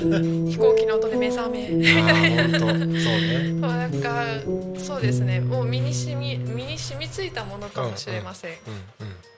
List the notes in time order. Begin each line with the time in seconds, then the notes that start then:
0.00 E3
0.57 A3
1.12 B3
1.67 E3
3.89 C#3
4.45 F#3
5.01 B2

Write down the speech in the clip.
飛行機の音で目覚めああ本当そうね。なんかそうですね。もう身に染み身に染みついたものかもしれません、うん